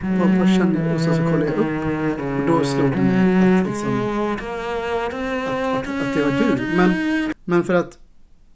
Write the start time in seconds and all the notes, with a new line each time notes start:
0.02 F#3
0.74 E3
1.46 D#3
2.18 C#3
2.94 F#3
3.65 G#3
4.39 A#3
5.11 C4
5.84 C#4
6.57 D#4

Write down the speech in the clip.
Vad, vad känner jag? Och så, så kollade jag upp. Och då slog det mig att liksom, att, att, att det var du. Men, men för att,